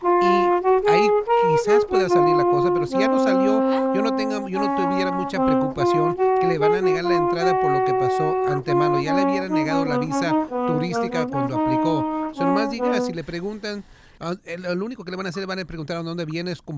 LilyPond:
\new Staff \with { instrumentName = "saxophone" } { \time 4/4 \tempo 4 = 146 f'4. fis'8 gis'4 ais'4 | gis'8 fis'8 f'2 c'4~ | c'2. cis'4~ | cis'4 c'4 f'4 fis'4 |
gis'8 fis'8 f'4 fis'2~ | fis'4 f'4 cis'4 dis'8 cis'8 | b8 cis'8 dis'8 b4 ais8 b8 cis'8 | dis'2 cis'4 b4 | }